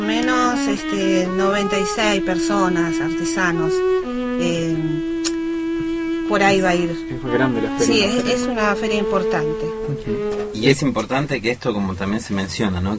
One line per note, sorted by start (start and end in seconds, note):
0.00 0.50 D#4
0.50 0.75 C#4
0.77 0.99 D#4
0.99 1.24 E4
1.25 1.49 F#4
1.49 1.99 G#4
2.01 3.51 E4
3.53 4.02 F#4
4.02 4.52 B3
4.53 7.26 E4
7.26 7.50 D4
7.50 8.00 C#4
8.03 8.53 B3
8.54 10.04 A3
10.04 10.54 G#3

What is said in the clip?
menos este, 96 personas, artesanos. eh, por ahí va a ir. Es grande la feria. Sí, es, es una feria importante. Y es importante que esto, como también se menciona, ¿no?